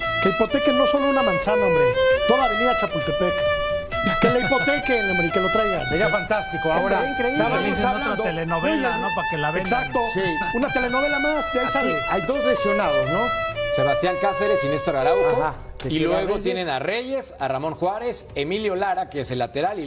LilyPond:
\new Staff \with { instrumentName = "violin" } { \time 4/4 \tempo 4 = 124 e''4 d''4 cis''4 b'4 | c''8 d''8 e''4 d''2 | e''4 fis''4 g''4 e''4 | fis''4 g''2.~ |
g''4. a''2~ a''8 | g''8 a''4. g''8 fis''4 e''8~ | e''4. d''8 cis''8 d''8 e''4 | d''4 cis''2 b'4 | }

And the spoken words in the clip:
Que hipotequen no solo una manzana, hombre, toda Avenida Chapultepec. Que la hipotequen, hombre, y que lo traigan. Sería fantástico. Ahora, estábamos Dicen otra hablando. telenovela, No. Para que la vendan. Exacto. Sí. Una telenovela más, de ahí Aquí sale. hay dos lesionados, ¿no? Sebastián Cáceres y Néstor Araujo. Ajá. y luego tienen a Reyes, a Ramón Juárez, Emilio Lara, que es el lateral, y